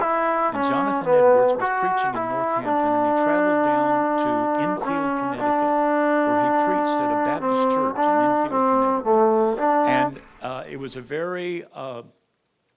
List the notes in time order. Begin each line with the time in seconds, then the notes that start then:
0.00 E4
0.53 C#4
1.04 B3
1.60 F#4
2.14 E4
2.64 D4
4.84 C#4
5.38 D4
7.40 C4
7.96 D4
8.50 C4
9.03 A3
9.57 D4